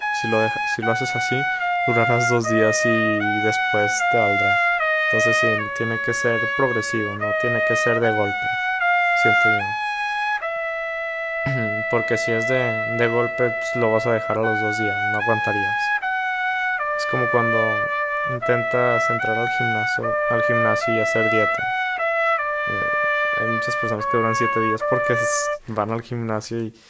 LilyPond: \new Staff \with { instrumentName = "trumpet" } { \time 4/4 \tempo 4 = 75 gis''4 fis''4 f''4 dis''4 | fis''4 f''4 dis''4 cis''4~ | cis''4 dis''4 fis''4 f''4 | gis''4 e''2.~ |
e''2 fis''4 gis''4 | fis''4 d''2 e''4 | fis''4 d''4 e''4 fis''8 e''8 | d''2 cis''4 d''4 | }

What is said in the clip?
Si lo si lo haces así, durarás dos días y después te valdrá. Entonces sí, tiene que ser progresivo, no tiene que ser de golpe, siento yo. Porque si es de, de golpe, pues lo vas a dejar a los dos días, no aguantarías. Es como cuando intentas entrar al gimnasio, al gimnasio y hacer dieta. Eh, hay muchas personas que duran siete días porque van al gimnasio